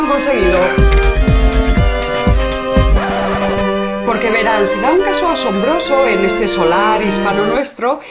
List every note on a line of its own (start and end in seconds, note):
0.00 0.87 C4
0.00 0.31 D#4
0.00 0.30 C5
0.00 0.60 G#5
0.30 0.59 F4
0.30 0.59 D5
0.59 1.17 G4
0.59 1.77 D#5
0.59 1.18 G5
0.87 1.16 A#3
1.17 1.75 A3
1.17 1.75 C4
1.17 2.34 F5
1.76 2.35 B3
1.76 5.85 G4
1.76 2.35 D5
2.34 2.90 C4
2.34 2.94 C5
2.34 2.92 D#5
2.90 4.07 G3
2.90 4.11 B4
2.90 4.09 D5
4.09 4.38 C4
4.09 4.98 C5
4.09 4.67 D#5
4.40 4.69 D4
4.67 4.98 D#4
4.67 4.96 C5
4.98 5.25 D4
4.98 5.26 B4
4.98 5.24 D5
5.24 5.54 C4
5.24 6.42 C5
5.24 5.82 D#5
5.55 5.84 A#3
5.85 6.44 A3
5.85 7.02 F4
5.85 6.42 F5
6.42 6.73 A#3
6.42 7.57 A#4
6.42 7.00 D5
6.74 7.02 G#3
7.02 7.30 G3
7.02 7.14 D#4
7.02 7.29 D#5
7.14 7.28 F4
7.29 7.57 D#3
7.29 7.57 G4
7.29 7.57 D5